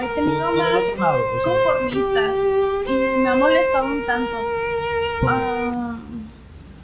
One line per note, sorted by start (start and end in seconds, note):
0.00 0.95 A#4
0.96 1.91 C5
1.93 2.85 G4
2.85 3.81 C5
3.81 5.71 A#4